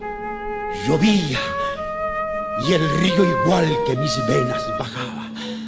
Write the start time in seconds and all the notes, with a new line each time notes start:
0.01 G#4
1.33 C#5
1.75 D#5
2.63 C#5
3.07 C5
3.50 A#4
3.94 D#5